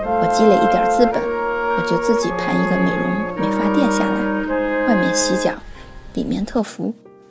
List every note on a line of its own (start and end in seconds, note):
0.00 1.13 A3
0.00 3.33 F4
0.00 1.11 C5
0.00 1.12 F5
1.11 2.25 A#3
1.11 2.21 A#4
1.11 4.46 C#5
2.21 3.32 G#4
2.27 3.37 F3
3.34 4.43 G3
3.34 5.56 D#4
3.34 4.47 A#4
4.43 5.54 G#3
4.43 5.59 G#4
4.43 5.58 C5